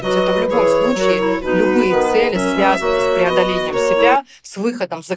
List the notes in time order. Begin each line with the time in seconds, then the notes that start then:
0.00 F#3 F#4 B4 D#5
0.47 E3 G#4 C#5
0.93 F#3 F#4 A#4
1.18 E4
1.40 B2 D#4 F#4 B4
1.86 D#3 B3
2.12 G#4
2.32 F#3 C#4 A#4 E5
2.55 G#3 B4
2.78 A#3 F#4 C#5
3.25 B3 B4 D#5
3.71 A#3 C#5
3.94 E4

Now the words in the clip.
То есть это в любом случае любые цели, связанные с преодолением себя, с выходом за